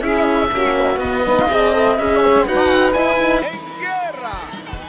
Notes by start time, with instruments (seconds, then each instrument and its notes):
0.00 cello C#4, horn E4, saxophone G#4, oboe E5
0.49 cello A#3, horn C#4, saxophone F#4
0.96 cello B3, horn B3, oboe D#5
1.23 horn D#4, saxophone B4
1.48 cello C4, horn G#4, saxophone D#5
1.73 horn A4
1.97 cello C#4, horn G#4, oboe E5
2.20 saxophone C#5
2.46 cello D#4, horn F#4, saxophone B4, oboe F#5
2.92 horn E4, cello E4, oboe G#5
3.18 horn D#4